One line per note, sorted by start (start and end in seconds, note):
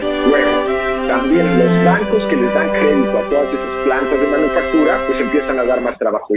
0.00 0.66 B3
0.00 0.65 D4
0.00 1.32 G4
0.00 0.66 D5
0.65 1.97 C4
0.65 1.32 C4
0.65 0.99 E5
1.03 1.15 F5
1.15 1.31 G5
1.33 1.99 F3
1.33 1.98 A4
1.33 1.64 F5
1.64 1.97 E5
1.97 3.30 G3
1.97 5.93 G4
1.97 3.28 B4
1.97 3.30 D5
3.28 5.94 C4
3.28 5.92 C5
3.28 5.94 E5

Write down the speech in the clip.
Luego, también los bancos que les dan crédito a todas esas plantas de manufactura, pues empiezan a dar más trabajo.